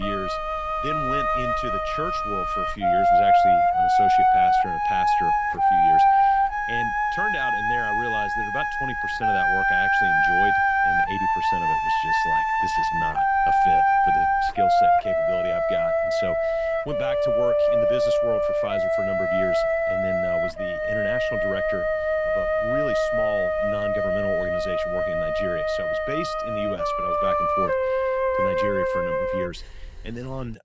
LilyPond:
\new Staff \with { instrumentName = "flute" } { \time 4/4 \tempo 4 = 65 dis''2. f''4 | fis''4 gis''4 g''4 gis''4~ | gis''2 g''2 | a''2~ a''16 g''4. f''16~ |
f''16 e''2 d''4.~ d''16~ | d''16 e''2 dis''4.~ dis''16~ | dis''1~ | dis''4 d''4 c''2 | }